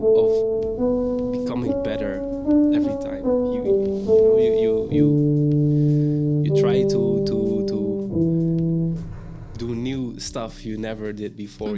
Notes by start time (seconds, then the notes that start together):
0.00 A3
0.77 B3
1.65 C#4
2.45 D4
2.82 C#4
3.24 B3
3.64 G3
4.06 A3
4.90 D3
6.48 G3
8.12 E3